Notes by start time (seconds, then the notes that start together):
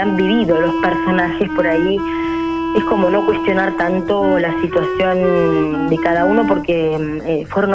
0.00 D#4
0.47 E4
1.43 D#4
1.93 E4
4.17 D4
4.44 E4
4.67 F#4
5.19 G4
5.68 C#4
5.93 E4
6.15 D4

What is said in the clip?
han vivido los personajes por ahí es como no cuestionar tanto la situación de cada uno porque eh, fueron